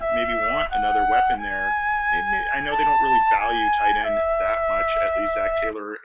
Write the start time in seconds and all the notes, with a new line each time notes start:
0.00 E5
0.69 F#5
1.37 G#5
2.70 A5
3.39 G#5
4.03 E5